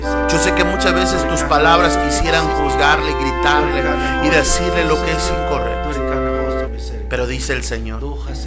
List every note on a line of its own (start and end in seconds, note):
0.00 0.74 B3
0.00 0.74 D4
0.00 1.50 G4
0.00 0.74 D5
0.74 1.11 C4
0.74 1.48 C4
0.74 1.48 E5
1.12 1.49 E4
1.48 2.23 D4
1.48 2.25 A4
1.48 2.23 D5
1.48 2.23 F5
2.23 2.97 E4
2.23 3.34 G4
2.23 6.67 C5
2.23 2.97 G5
2.97 3.72 F4
2.97 3.70 A5
3.34 4.07 F4
3.70 4.46 C4
3.70 4.44 G5
4.07 4.44 E4
4.46 5.92 F3
4.46 5.95 A4
4.46 5.92 F5
5.92 6.66 C4
5.92 6.67 G4
5.92 6.66 E5